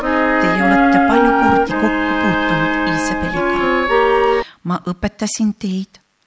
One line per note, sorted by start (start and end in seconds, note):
0.00 0.55 C4
0.00 0.55 D#4
0.00 1.15 G#4
0.00 0.56 D#5
0.58 1.10 C#4
0.58 1.66 C#4
0.58 1.10 F5
1.10 1.65 A#3
1.10 1.69 A#4
1.10 1.65 G5
1.66 3.33 G#3
1.66 3.31 D#4
1.66 3.32 C5
1.66 3.88 G#5
3.32 3.60 C#4
3.32 3.87 F4
3.32 4.42 C#5
3.60 3.87 C4
3.87 4.42 A#3
3.87 4.42 G4
3.87 4.42 A#5